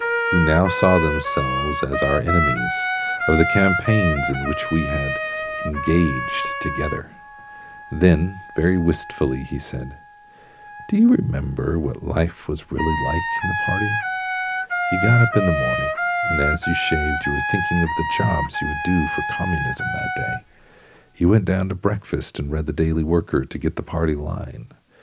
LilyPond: \new Staff \with { instrumentName = "trumpet" } { \time 4/4 \tempo 4 = 94 ais'4 b'4 cis''4 dis''8 e''8 | fis''4 f''4 dis''8 f''16 fis''16 dis''4~ | dis''4 cis''2 gis''4~ | gis''1~ |
gis''1 | ais''4 gis''4 fis''4 f''4 | dis''4 f''4 fis''4 gis''4 | ais''4 gis''2 fis''4 | }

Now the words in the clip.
who now saw themselves as our enemies, of the campaigns in which we had engaged together. Then, very wistfully, he said, Do you remember what life was really like in the party? You got up in the morning, and as you shaved, you were thinking of the jobs you would do for communism that day. You went down to breakfast and read the Daily Worker to get the party line,